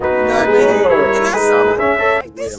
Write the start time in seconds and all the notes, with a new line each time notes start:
0.00 B3 D#4 F#4 B4
0.43 G#3 G#4
0.87 G3 E4 A#4 C#5
1.32 G#3 D#4 G#4 B4
1.77 C#4 E5
1.98 A4 C#5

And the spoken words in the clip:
You know what I mean? Word. And I saw, Donald, I'm like Yeah, this.